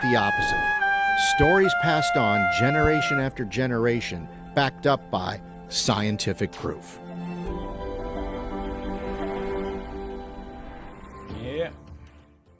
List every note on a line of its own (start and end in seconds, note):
0.00 0.80 G#5
0.80 1.61 G5
1.63 3.23 F5
3.23 10.93 G5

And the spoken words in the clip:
the opposite. Stories passed on generation after generation, backed up by scientific proof. Yeah.